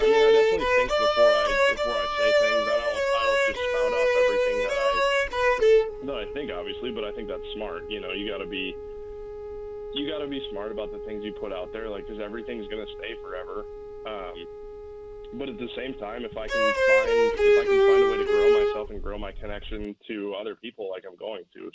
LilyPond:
\new Staff \with { instrumentName = "violin" } { \time 4/4 \tempo 4 = 102 a'4 b'8 d''4 cis''8 d''4~ | d''4 cis''4 b'2 | cis''4 b'8 a'8 gis'2~ | gis'1~ |
gis'1~ | gis'1~ | gis'1 | cis''8 c''8 ais'8 gis'8 g'4 gis'4 | }